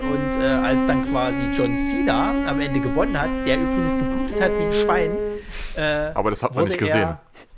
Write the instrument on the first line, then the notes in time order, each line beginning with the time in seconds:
viola
0.00 C4
1.06 C#4
3.21 C4
4.31 G#3